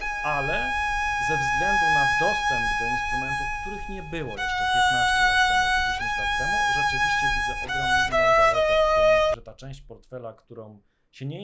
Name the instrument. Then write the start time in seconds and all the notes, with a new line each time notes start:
violin
0.00 G#5
4.36 F#5
5.99 G#5
7.68 F#5
8.11 E5
8.53 D#5